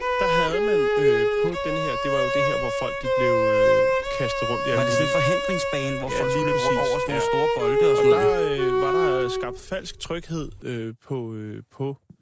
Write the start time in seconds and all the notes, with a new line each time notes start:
0.00 B4
0.51 G#4
1.52 C#5
3.03 C5
4.02 C#5
6.07 B4
7.09 A#4
7.59 G#4
8.56 F#4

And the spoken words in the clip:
Der havde man øh, på den her, det var jo det her, hvor folk de blev øh, kastet rundt i var det sådan en forhindringsbane, hvor Ja, folk skulle løbe over sådan nogle Ja. store bolde og Og sådan noget? der øh, var der skabt falsk tryghed øh, på, øh, på